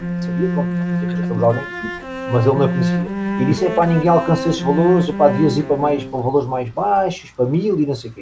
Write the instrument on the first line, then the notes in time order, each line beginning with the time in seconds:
cello
0.00 F3
1.50 F4
2.01 C4
2.54 F3
3.05 G3
3.56 A3
3.84 B3
4.07 C4
4.58 F3
5.08 G3
5.61 C3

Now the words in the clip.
Sabia, pronto, não dizer que era sobre alguém, mas ele não conhecia e disse: é para ninguém alcança esses valores, epá, devias ir para, mais, para valores mais baixos, para mil e não sei o quê.